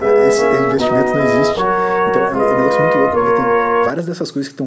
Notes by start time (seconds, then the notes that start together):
0.00 G#3 B3 G#4 E5
0.36 A#3 C#4
0.77 B3 D#4 F#4 D#5
1.17 E4 G#4
1.54 F#3 F#4 A#4 C#5
2.32 G#3 F4 B4
2.38 D#5
3.12 A#3 A#4 C#5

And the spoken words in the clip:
esse investimento não existe. Então é um é um negócio muito louco, porque tem várias dessas coisas que estão